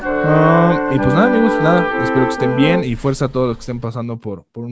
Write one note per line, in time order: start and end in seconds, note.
0.00 0.95 D3
0.00 1.89 D4
0.00 0.94 F#4
0.00 0.97 C5
0.95 1.42 G3
0.95 2.84 G4
0.95 1.89 B4
1.42 1.88 A3
1.89 2.36 C4
1.89 2.35 E4
1.89 2.36 A4
2.35 2.83 A3
2.35 2.82 C4
2.35 2.60 B4
2.60 2.84 C5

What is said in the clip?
Ah, y pues nada, amigos, nada. Espero que estén bien y fuerza a todos los que estén pasando por, por un